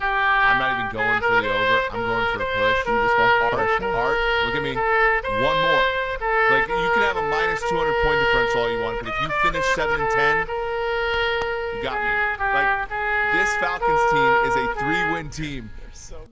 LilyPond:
\new Staff \with { instrumentName = "oboe" } { \time 4/4 \tempo 4 = 126 g'2 gis'8 ais'8 c''4 | ais'4 c''4 ais'4. a'8 | ais'2 a'4 c''4~ | c''4 a'4 ais'4 a'4 |
ais'2. dis''8 d''8 | c''8 ais'8 a'4 ais'2~ | ais'4 gis'4 g'4 gis'4~ | gis'4 ais'2 gis'4 | }